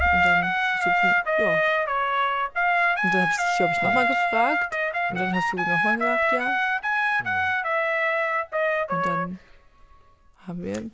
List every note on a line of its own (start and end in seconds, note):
0.00 0.42 F5
0.42 0.81 F#5
0.81 1.23 F5
1.25 1.86 D#5
1.86 2.49 C#5
2.55 2.96 F5
2.96 3.37 G#5
3.37 4.71 F5
4.71 4.92 D#5
4.93 5.14 F5
5.15 5.33 F#5
5.33 5.54 A#5
5.57 5.98 G#5
5.99 6.39 E5
6.39 6.81 F#5
6.82 7.24 G#5
7.24 7.63 F#5
7.63 8.47 E5
8.52 8.88 D#5
8.88 9.30 C#5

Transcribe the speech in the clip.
Und dann hast du gefunden, ja. Und dann habe ich dich, glaube ich, nochmal Halt. gefragt. Und Ja. dann hast du nochmal gesagt, ja. Ja. Und dann haben wir.